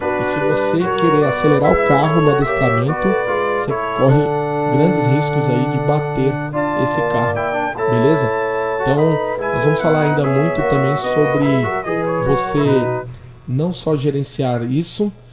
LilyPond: <<
  \new Staff \with { instrumentName = "trumpet" } { \time 4/4 \tempo 4 = 147 b'2 cis''4 d''4 | e''4 cis''4 e''4 d''4~ | d''4 cis''4 fis''2~ | fis''1 |
a''2 g''4 a''4~ | a''2 b''4 gis''4 | fis''4 e''2 dis''4 | e''4 dis''8 cis''4. b'4 | }
  \new Staff \with { instrumentName = "horn" } { \time 4/4 fis'4 b'4 ais'4 b'4~ | b'4 a'4 cis''4 b'4~ | b'4 a'2.~ | a'1 |
d''2. cis''4~ | cis''2 b'2~ | b'4 cis''2 b'4~ | b'8 ais'8 b'4. ais'8 fis'4 | }
  \new Staff \with { instrumentName = "trombone" } { \time 4/4 d'2 fis'2 | e'4. fis'8 g'4 fis'4 | f'4 e'4 d'2~ | d'1 |
f'2 e'8 d'8 e'4~ | e'4. fis'8 dis'4 e'4~ | e'8 dis'8 gis'4 fis'2 | e'8 fis'8 gis'4 fis'8. e'16 dis'4 | }
  \new Staff \with { instrumentName = "tuba" } { \time 4/4 b4 g4 fis4 b4 | gis4 a4 ais4 b8 a8 | gis4 a4 d2~ | d1 |
d'4 ais2 a4~ | a2. gis8 a8 | b2 ais4 b8 ais8 | gis8 fis8 e4 fis4 b,4 | }
>>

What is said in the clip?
E se você querer acelerar o carro no adestramento, você corre grandes riscos aí de bater esse carro, beleza? Então, nós vamos falar ainda muito também sobre você não só gerenciar isso,